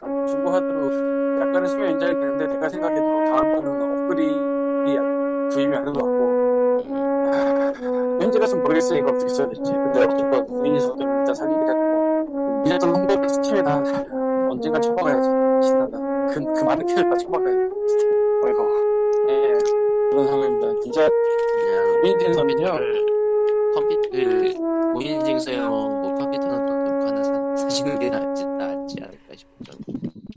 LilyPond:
\new Staff \with { instrumentName = "horn" } { \time 4/4 \tempo 4 = 66 cis'2. dis'4 | cis'2~ cis'8 b4 cis'8~ | cis'8 b2 cis'4 b8 | cis'8 dis'4 cis'2 c'8 |
ais8 c'4 cis'8 dis'8 f'8 fis'8 gis'8~ | gis'2. ais'4~ | ais'4 gis'4. fis'8 e'8 dis'8 | cis'1 | }